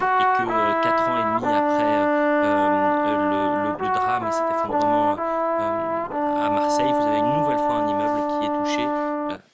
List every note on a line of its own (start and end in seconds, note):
0.00 0.47 F#4
0.48 1.42 E4
1.44 3.78 D4
3.78 4.21 F#4
4.21 4.68 E4
4.71 5.16 D4
5.16 6.10 E4
6.11 9.37 D4